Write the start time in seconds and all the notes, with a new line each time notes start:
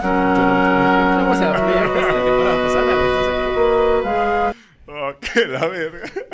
0.00 F#3 C#4 A#4 F#5
1.48 F#4 E5
1.85 B4 D#5
2.10 B2
3.54 A#3
4.02 G#3 G#4 F5